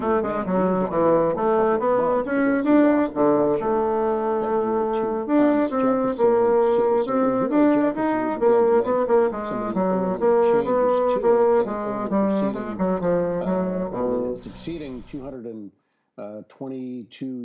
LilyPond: \new Staff \with { instrumentName = "bassoon" } { \time 4/4 \tempo 4 = 134 a8 gis8 fis4 e4 a4 | b4 cis'4 d'4 d4 | a2.~ a8. d'16~ | d'8. c'4 ais2 c'16~ |
c'8. d'4 dis'4 ais4 b16~ | b16 ais8 gis4 fis4 ais4 b16~ | b4 ais4 gis4 g4 | gis8 fis8 f4 fis4 b,4 | }